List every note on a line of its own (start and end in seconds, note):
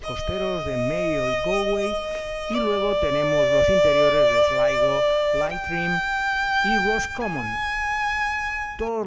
0.03 2.54 D#5
2.54 5.49 D5
5.50 7.19 G5
7.21 8.89 G#5